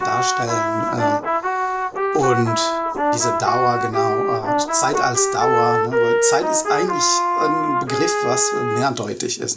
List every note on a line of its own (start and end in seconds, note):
0.00 0.48 F#4
0.48 0.97 E4
0.97 1.22 D4
1.25 1.43 E4
1.43 1.92 F#4
1.95 2.20 G4
2.22 2.45 F#4
2.45 2.95 E4
2.97 3.19 D4
3.19 3.44 E4
3.45 3.93 F#4
3.93 4.42 G4
4.45 4.67 D4
4.67 4.92 E4
4.94 5.14 F#4
5.14 5.39 G4
5.39 5.89 A4
5.92 6.41 A#4
6.41 6.64 D#4
6.64 6.88 G#4
6.88 7.86 F4
7.87 8.85 G#4